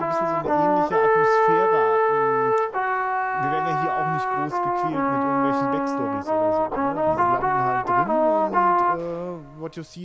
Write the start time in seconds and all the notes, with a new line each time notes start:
0.00 E4
0.47 D4
0.91 A4
2.74 F#4
4.50 F4
4.92 C#4
6.25 D#4
6.74 C#4
6.95 D#4
7.17 F4
7.40 F#4
7.86 F4
8.06 D#4
8.53 F4